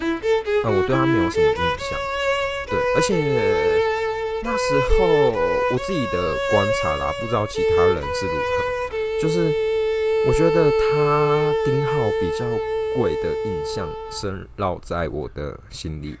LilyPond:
\new Staff \with { instrumentName = "violin" } { \time 4/4 \tempo 4 = 135 e'8 a'8 gis'8 fis'8 e'4 a'8 b'8 | cis''2 b'4 a'4~ | a'2 b'4 a'4 | b'4 cis''2.~ |
cis''4 a'4 b'2 | a'1~ | a'1~ | a'1 | }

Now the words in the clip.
呃，我对他没有什么印象。对，而且那时候我自己的观察啦，不知道其他人是如何。就是我觉得他丁浩比较贵的印象深烙在我的心里。